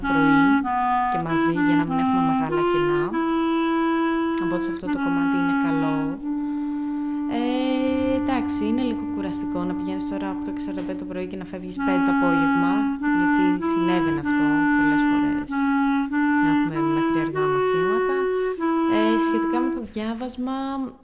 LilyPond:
\new Staff \with { instrumentName = "clarinet" } { \time 4/4 \tempo 4 = 97 cis'4 b4 e'8 d'8 c'4 | f'4 e'2~ e'8. d'16 | cis'2 d'2~ | d'1~ |
d'2. cis'4~ | cis'4 d'4 e'4 d'4~ | d'4 cis'4 d'4 e'4 | fis'2 e'2 | }